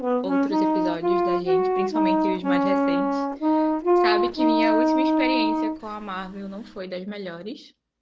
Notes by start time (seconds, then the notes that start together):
0.00 B3
0.24 C#4
0.48 D#4
0.98 F4
1.42 F#4
1.90 D#4
2.39 C#4
3.37 D#4
3.82 F4
4.34 D#4